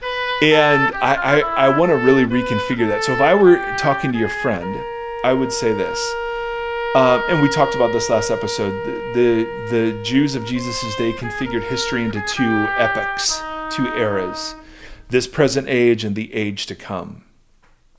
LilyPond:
\new Staff \with { instrumentName = "oboe" } { \time 4/4 \tempo 4 = 131 b'4 a'4 g'8 f'8 e'4 | a'4 b'4 a'4. g'8~ | g'4 gis'4 ais'2~ | ais'1~ |
ais'1~ | ais'2. c''4~ | c''8 gis'8 ais'4. gis'8 g'4~ | g'4 dis'2. | }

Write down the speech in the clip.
and I I, I want to really reconfigure that. So if I were talking to your friend, I would say this. Um, and we talked about this last episode. The, the the Jews of Jesus' day configured history into two epochs, two eras this present age and the age to come.